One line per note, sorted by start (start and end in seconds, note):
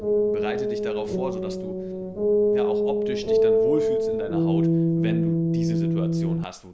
0.00 1.07 G#3
1.10 2.15 F#3
2.15 3.22 G#3
3.25 4.29 A3
4.29 6.43 E3